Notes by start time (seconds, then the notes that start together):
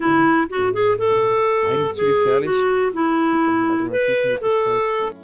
0.00 E4
0.49 F#4
0.73 G#4
0.98 A4
1.95 G#4
2.43 F#4
2.93 E4
3.90 B4
4.40 A4